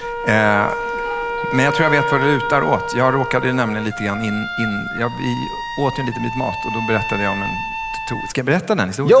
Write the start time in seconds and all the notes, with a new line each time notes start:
0.00 A#4
3.89 F5
5.02 A#5
6.11 A5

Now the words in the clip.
Eh, men jag tror jag vet vad det lutar åt. Jag råkade nämligen lite grann in... in jag, vi åt ju lite bit mat och då berättade jag om en... to- Ska jag berätta den historien?